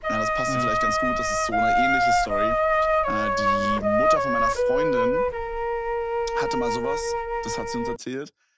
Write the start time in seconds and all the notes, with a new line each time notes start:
0.02 D#5
1.51 F5
2.28 D#5
3.03 C#5
3.81 D#5
4.16 C#5
4.55 B4
5.31 A#4